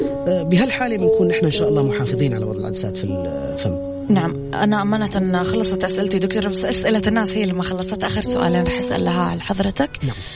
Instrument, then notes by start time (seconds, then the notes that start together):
tuba
0.00 C#4
0.98 A3
1.53 G#3
2.06 F#3
3.07 C#4
4.09 C#3
5.14 F#3
8.25 B3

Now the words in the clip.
آه، بهالحالة بنكون نحن إن شاء الله محافظين على وضع العدسات في الفم نعم أنا أمانة خلصت أسئلتي دكتور بس أسئلة الناس هي اللي ما خلصت. آخر سؤالين رح أسألها على حضرتك. نعم.